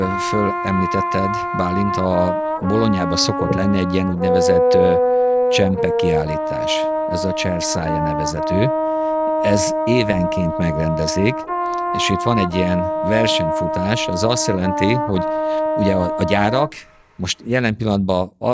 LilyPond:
\new Staff \with { instrumentName = "trombone" } { \time 4/4 \tempo 4 = 115 f'1 | dis'4 cis'2. | b2. ais4 | dis'2. d'4 |
dis'1~ | dis'2 f'2 | dis'1 | d'4 dis'2. | }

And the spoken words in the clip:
fölemlítetted, Bálint, a Bolonyában szokott lenni egy ilyen úgynevezett csempe kiállítás. Ez a Cserszája nevezetű. Ez évenként megrendezik, és itt van egy ilyen versenyfutás, ez azt jelenti, hogy ugye a, a gyárak most jelen pillanatban